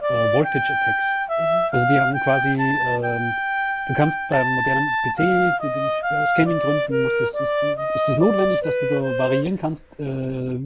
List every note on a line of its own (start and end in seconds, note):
0.00 0.42 D5
0.42 1.28 G5
1.28 1.71 E5
1.71 2.12 F5
2.12 2.56 G5
2.57 3.00 A5
3.01 4.30 G5
4.30 5.16 A5
5.16 5.59 F5
5.59 6.02 D#5
6.02 6.45 F5
6.45 6.88 D5
6.89 7.32 A#4
7.33 7.76 D5
7.76 8.18 D#5
8.18 8.62 D5
8.62 9.01 B4
9.01 9.44 C5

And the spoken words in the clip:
äh, Voltage Attacks. Also die haben quasi, ähm, du kannst beim modernen PC, aus Gaming-Gründen muss das, ist, ist das notwendig, dass du da variieren kannst, äh,